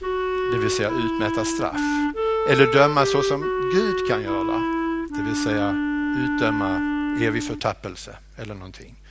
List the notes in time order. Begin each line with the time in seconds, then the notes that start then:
0.01 F#4
0.85 E4
1.71 D4
2.13 A4
2.97 G4
3.38 F#4
4.23 E4
5.09 D4